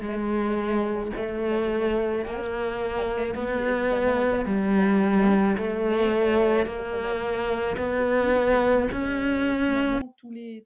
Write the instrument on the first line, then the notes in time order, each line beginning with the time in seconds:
cello
0.00 G#3
1.16 A3
2.25 A#3
3.34 B3
4.45 G3
5.57 A3
6.65 A#3
7.77 B3
8.91 C#4